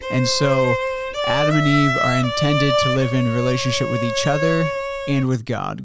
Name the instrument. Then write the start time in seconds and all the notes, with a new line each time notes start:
violin
0.01 C5
1.13 D5
1.50 E5
2.23 D5
2.99 C#5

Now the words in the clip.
And so Adam and Eve are intended to live in relationship with each other and with God.